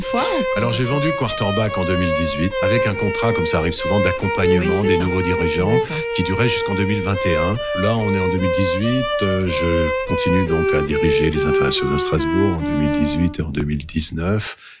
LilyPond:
\new Staff \with { instrumentName = "violin" } { \time 4/4 \tempo 4 = 143 c''2 cis''4 dis''4 | cis''2 c''4 ais'4~ | ais'4 c''4 ais'8 a'8 g'8 a'8 | ais'4. a'8 ais'2~ |
ais'4 c''4 d''4 ais'4 | c''4 d''4. c''4. | b'4 g'4 a'4 g'4 | fis'4 e'4 d'2 | }